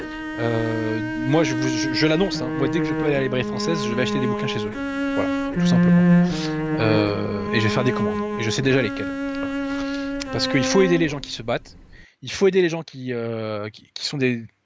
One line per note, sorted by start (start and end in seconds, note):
0.00 2.34 D#4
2.34 3.13 D#3
3.14 4.72 G#3
4.74 5.53 C#4
5.55 6.30 F3
6.30 7.06 D#3
7.06 8.63 G#3
8.69 10.25 C#4
10.25 11.04 C4